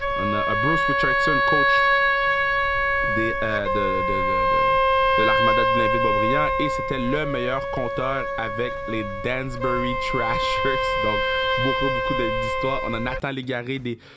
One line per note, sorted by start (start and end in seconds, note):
0.00 3.60 C#5
3.64 7.20 C5
7.20 9.59 C#5
9.59 13.19 C5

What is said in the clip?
On a Bruce Richardson, coach euh, de, de, de, de, de l'Armada de Blainville-Bobriand et c'était le meilleur compteur avec les Dansbury Trashers. Donc, beaucoup, beaucoup d'histoires. On a Nathan Légaré des,